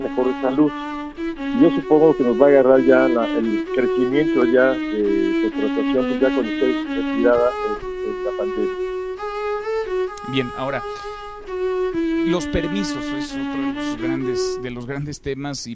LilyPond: \new Staff \with { instrumentName = "viola" } { \time 4/4 \tempo 4 = 131 cis'4. d'4 e'8 cis'4 | fis'2 e'4 d'8 e'8 | fis'4 e'4 dis'4 e'4 | cis'4 b8 cis'8 dis'4 cis'4 |
gis'4 fis'2. | gis'4 a'8 fis'8 gis'2~ | gis'4 fis'4 e'4 d'4~ | d'4 cis'4 d'8 e'8 fis'4 | }